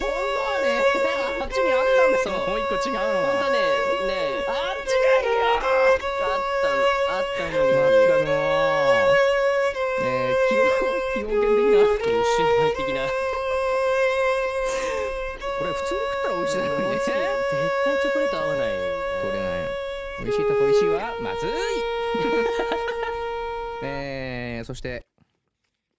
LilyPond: \new Staff \with { instrumentName = "violin" } { \time 4/4 \tempo 4 = 80 cis''2 c''4 cis''4~ | cis''2~ cis''8 c''8 ais'8 c''8 | cis''2 c''4 cis''4~ | cis''4 c''2 gis'4 |
ais'4 c''2.~ | c''8 cis''2.~ cis''8~ | cis''2. gis'4 | ais'1 | }